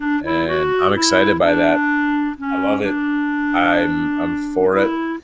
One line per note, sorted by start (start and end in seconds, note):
0.00 0.23 D4
0.23 0.47 E4
0.47 0.93 F#4
0.93 1.40 E4
1.41 2.36 D4
2.37 2.82 C#4
2.82 4.71 D4
4.71 5.19 E4